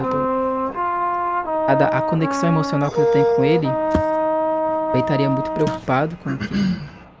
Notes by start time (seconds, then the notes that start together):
0.00 C4
0.74 F4
1.44 D#4
2.18 C#4
2.92 A#3
3.63 D#4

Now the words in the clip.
Eu tô... a, da- a conexão emocional que eu tenho com ele, eu estaria muito preocupado com o que.